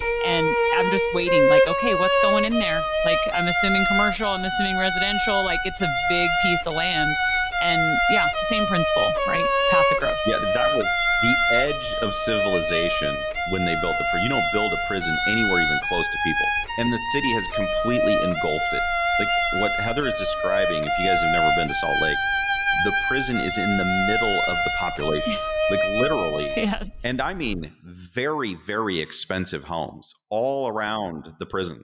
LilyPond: \new Staff \with { instrumentName = "violin" } { \time 4/4 \tempo 4 = 72 ais'4. c''8 cis''4 dis''4 | f''4 fis''2 f''4 | fis''4 f''4 dis''4 cis''4 | dis''4 f''4 dis''2 |
f''2 fis''4 gis''4 | ais''4 dis''4 f''2 | dis''4 f''4 g''2 | f''2 dis''2 | }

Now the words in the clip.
And I'm just waiting, like, okay, what's going in there? Like, I'm assuming commercial, I'm assuming residential. Like, it's a big piece of land. And yeah, same principle, right? Path of growth. Yeah, that was the edge of civilization when they built the prison. You don't build a prison anywhere even close to people. And the city has completely engulfed it. Like what Heather is describing, if you guys have never been to Salt Lake, the prison is in the middle of the population, like literally. Yes. And I mean, very, very expensive homes all around the prison.